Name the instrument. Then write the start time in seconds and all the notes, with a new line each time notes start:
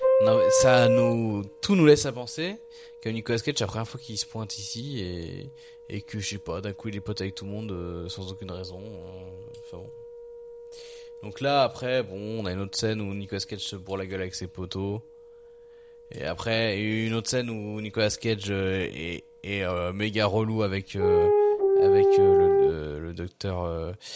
horn
0.00 C5
1.19 A#4
20.97 G#4
21.58 G4